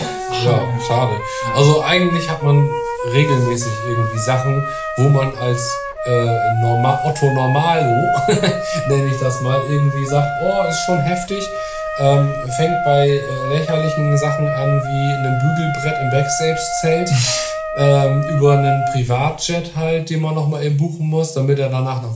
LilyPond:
\new Staff \with { instrumentName = "flute" } { \time 4/4 \tempo 4 = 101 fis'4 ais'4 c''4 cis''4 | ais'4 b'4 cis''4 dis''4~ | dis''4 cis''4 dis''8 f''8 fis''4 | gis''4 f''4 dis''4 cis''4~ |
cis''4 f''2 dis''4~ | dis''4 f''4 cis''4 dis''4~ | dis''4 f''2.~ | f''4 dis''2 f''4 | }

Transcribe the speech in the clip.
Ja, schade. Also eigentlich hat man regelmäßig irgendwie Sachen, wo man als äh, Norma Otto Normalo, nenne ich das mal, irgendwie sagt, oh, ist schon heftig. Ähm, fängt bei äh, lächerlichen Sachen an wie einem Bügelbrett im Backstage-Zelt, ähm, über einen Privatjet halt, den man nochmal eben buchen muss, damit er danach noch